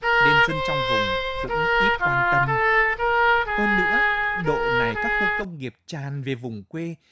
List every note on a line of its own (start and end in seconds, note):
0.02 0.48 A#4
0.48 1.47 C5
1.48 1.98 A#4
1.99 2.47 F4
2.47 2.96 A4
2.98 3.46 A#4
3.46 4.44 G#4
4.44 4.93 A#4
4.94 5.43 G#4